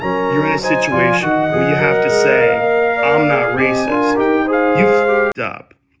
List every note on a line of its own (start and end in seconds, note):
0.00 0.91 F#3
0.00 0.61 C#4
0.00 0.60 A#4
0.00 0.59 A#5
0.60 0.90 D#4
0.60 0.90 C5
0.60 1.22 G#5
0.90 1.21 F3
0.90 1.20 F4
0.90 1.20 D5
1.20 1.51 D#3
1.20 1.50 F#4
1.20 2.96 D#5
1.20 2.40 F#5
1.51 1.78 F3
1.51 1.78 G#4
1.78 2.08 F#3
1.78 3.27 A#4
2.08 2.37 G#3
2.37 3.56 A#3
2.37 3.57 F5
2.96 3.55 D5
3.29 3.57 G#4
3.57 3.87 C4
3.57 3.86 G4
3.57 3.88 D#5
3.57 4.17 G#5
3.87 4.17 D4
3.87 4.16 F4
3.87 4.43 A#4
4.16 4.76 D#4
4.16 4.45 G4
4.16 4.48 G5
4.43 5.06 G#4
4.43 5.32 C5
4.51 5.32 F5
4.77 5.32 G#3
5.07 5.32 G4